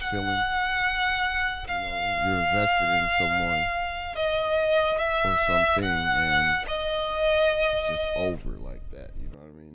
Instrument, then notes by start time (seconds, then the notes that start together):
violin
0.00 F#5
1.67 F5
4.15 D#5
4.98 E5
5.81 F#5
6.67 D#5